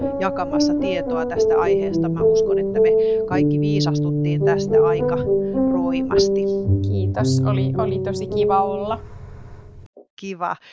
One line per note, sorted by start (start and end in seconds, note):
0.00 0.51 C#4
0.51 0.79 D4
0.80 1.06 C#4
1.06 1.34 B3
1.35 1.63 A3
1.64 1.90 G3
1.90 2.18 E3
2.19 2.46 A3
2.46 2.73 G3
2.73 3.29 A3
3.31 4.39 D3
4.39 4.67 G3
4.69 4.97 A3
4.98 5.25 B3
5.25 5.53 G3
5.53 6.09 C4
6.10 6.65 G3
6.65 7.18 G2
7.18 7.74 C3
7.74 8.29 F#3
8.30 8.86 G#3